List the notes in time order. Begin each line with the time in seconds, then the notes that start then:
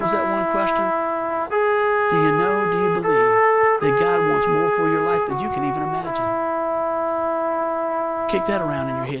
0.00 E4
1.50 G#4
3.03 A4
3.80 G#4
5.29 F#4
6.04 E4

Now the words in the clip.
was that one question? Do you know, do you believe that God wants more for your life than you can even imagine? Kick that around in your head